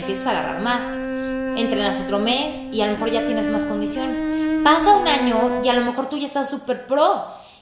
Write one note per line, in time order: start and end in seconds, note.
0.00 2.96 C4
2.98 3.95 D4
3.95 4.91 D#4
4.91 5.89 B3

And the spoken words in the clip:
empiezas a agarrar más. Entrenas otro mes y a lo mejor ya tienes más condición Pasa un año y a lo mejor tú ya estás súper pro